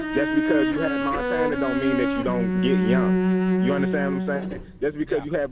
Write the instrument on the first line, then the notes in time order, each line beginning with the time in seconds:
cello
0.00 D#4
0.75 C#4
1.15 B3
1.52 C#4
2.25 F#3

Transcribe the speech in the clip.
just because you had Montana, don't mean that you don't get Young. You understand what I'm saying? Just because you have